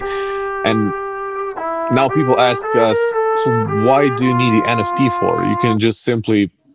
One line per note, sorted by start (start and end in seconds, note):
0.00 1.56 G4
1.56 2.09 E4
2.09 2.61 G4
2.62 2.89 A4
2.89 3.13 A#4
3.13 3.66 A4
3.67 4.20 G4
4.20 5.78 F4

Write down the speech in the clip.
And now people ask us, so why do you need the NFT for? You can just simply